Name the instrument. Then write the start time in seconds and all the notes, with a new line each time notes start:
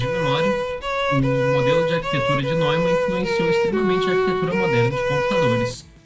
violin
0.00 B4
0.81 C#5
1.22 B4
2.02 C#5
2.42 B4
3.22 A#4
3.72 F#4
4.50 A#4
4.90 B4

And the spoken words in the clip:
de memória, o modelo de arquitetura de Neumann influenciou extremamente a arquitetura moderna de computadores,